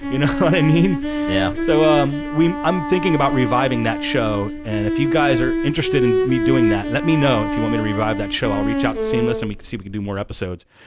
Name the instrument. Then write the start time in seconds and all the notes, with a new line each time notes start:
viola
0.00 C#4
1.01 D4
1.56 E4
2.09 D4
4.70 E4
5.81 F#4
6.28 E4
6.82 D4
8.42 C#4
8.94 A3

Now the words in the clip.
You know what I mean? Yeah. So um, we, I'm thinking about reviving that show, and if you guys are interested in me doing that, let me know if you want me to revive that show. I'll reach out to Seamless, and we can see if we can do more episodes.